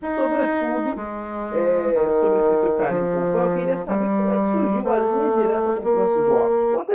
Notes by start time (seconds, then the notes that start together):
0.01 D#4
0.96 G#3
1.94 D#3
2.88 F3
3.87 G3
4.83 A3
5.83 A#3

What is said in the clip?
sobretudo, eh, sobre esse seu carinho com o fã, eu queria saber como é que surgiu a linha direta com o Francis Lopes. Conta